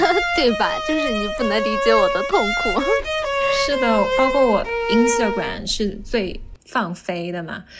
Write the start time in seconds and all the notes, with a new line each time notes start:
0.00 F5
0.47 D#5
1.39 C#5
2.31 F5
2.79 C#5
3.04 D#5
3.24 C#5
3.70 C5
4.64 A#4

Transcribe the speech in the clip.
对吧？就是你不能理解我的痛苦。是的，包括我 Instagram 是最放飞的嘛，